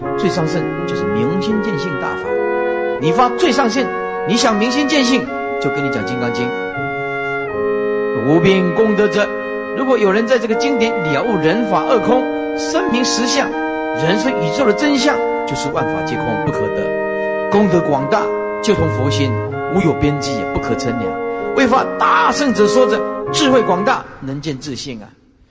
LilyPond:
<<
  \new Staff \with { instrumentName = "trumpet" } { \time 4/4 \tempo 4 = 80 gis'2 ais'4 b'4 | cis''2 dis''4 f''4 | fis''4 f''4 dis''2~ | dis''2 f''4 g''4~ |
g''4 gis''4 g''4 f''4~ | f''4 g''4 dis''2 | c''2 f''2~ | f''4 dis''2 cis''4 | }
  \new Staff \with { instrumentName = "horn" } { \time 4/4 f'8 fis'8 gis'4. fis'8 f'4 | fis'4 ais'4 b'8 ais'8 gis'4 | ais'4 gis'2.~ | gis'2 ais'2~ |
ais'2. c''4 | ais'1 | gis'1 | ais'2 gis'2 | }
  \new Staff \with { instrumentName = "trombone" } { \time 4/4 cis'2. b4 | ais8 cis'8 fis'2 cis'4~ | cis'2 c'2~ | c'2 d'4 dis'4~ |
dis'4 f'4 dis'2 | d'4 dis'8 d'8 dis'2~ | dis'2 cis'2~ | cis'2 c'4 f'4 | }
  \new Staff \with { instrumentName = "tuba" } { \time 4/4 cis8 dis8 f8 cis8 fis4 gis4 | ais4 fis4 b4 cis'4 | fis4 cis4 gis2~ | gis2 ais4 dis'4 |
d'2 dis'4 gis4 | ais4 dis4 g2 | gis4 gis,4 cis4 cis'8 c'8 | ais8 gis8 fis4 gis4 cis4 | }
>>